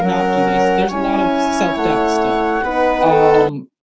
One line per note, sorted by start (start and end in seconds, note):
0.00 0.89 F#3
0.00 0.87 C#4
0.00 0.87 A#4
0.00 0.89 F#5
0.87 1.76 C#4
0.87 2.63 E4
0.87 2.61 C#5
0.87 1.76 G#5
1.76 2.62 A3
1.76 3.49 F#5
2.62 3.49 B3
2.62 3.49 D#4
2.62 3.08 B4
3.09 3.49 A4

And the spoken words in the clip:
not do this? There's a lot of self-doubt still. Um